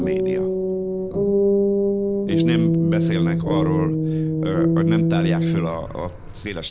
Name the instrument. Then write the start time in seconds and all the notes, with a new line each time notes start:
tuba
0.00 F#3
1.14 G3
2.27 E3
3.46 D#3
4.53 E3